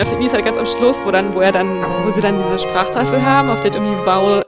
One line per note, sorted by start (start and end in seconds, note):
0.00 1.10 A#3
0.00 2.23 C#4
0.00 1.49 F4
0.00 1.47 A#4
1.10 1.46 G#3
1.46 1.83 F#3
1.46 2.58 A#4
1.46 2.21 C#5
1.86 2.21 F3
2.21 2.95 D#3
2.21 2.98 F#4
2.21 2.95 D#5
2.58 2.95 C5
2.96 3.70 C#3
2.96 4.10 G#4
2.96 3.70 C#5
2.96 3.69 F5
3.69 4.43 G#3
3.69 4.43 C5
3.69 4.43 D#5
4.10 4.43 F#4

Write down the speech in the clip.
auf dem i ist halt ganz am Schluss, wo dann, wo er dann, wo sie dann diese Sprachtafel haben, auf der irgendwie Vowel